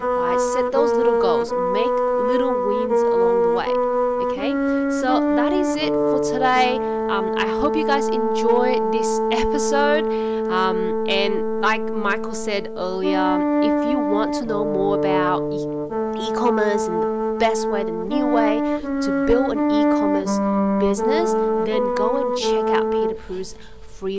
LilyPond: \new Staff \with { instrumentName = "bassoon" } { \time 4/4 \tempo 4 = 83 b4 ais4 b2 | ais4 b4 cis'4 d'4 | d4 a2.~ | a1~ |
a2 d'2 | d2 a2~ | a4 d'4 cis'4 d'4 | g4 a4 b4 a4 | }